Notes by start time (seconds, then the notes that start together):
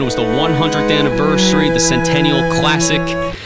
0.00 A3 D#4 B4 F#5
0.57 G#3
1.09 F#3 E4 G#5
1.65 E3
2.78 C#5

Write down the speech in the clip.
It was the 100th anniversary, the Centennial Classic.